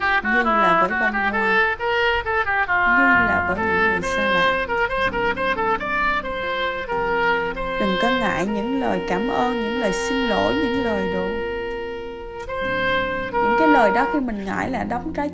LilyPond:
\new Staff \with { instrumentName = "oboe" } { \time 4/4 \tempo 4 = 135 g'8 fis'8 e'4 fis'8 g'8 a'4 | ais'4 a'8 g'8 f'2 | a'4 c''4. ais'8 c''8 ais'8 | c''8 a'8 d''4 c''4. ais'8~ |
ais'4 c''2 ais'4~ | ais'1~ | ais'1 | c''2 ais'2 | }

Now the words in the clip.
như là với bông hoa, như là với những người xa lạ. Đừng có ngại những lời cảm ơn, những lời xin lỗi, những lời đồ những cái lời đó khi mình ngại là đóng trái